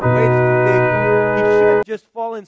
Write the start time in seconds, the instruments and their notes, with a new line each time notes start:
0.00 tuba B2, trombone D#4, horn F#4, trumpet B4
0.92 tuba G#3, horn G#4